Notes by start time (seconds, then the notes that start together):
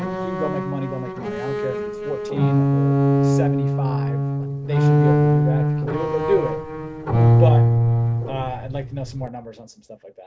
0.00 F#3
1.23 G#3
2.37 C#3
4.71 D3
5.90 D#3
7.10 A#2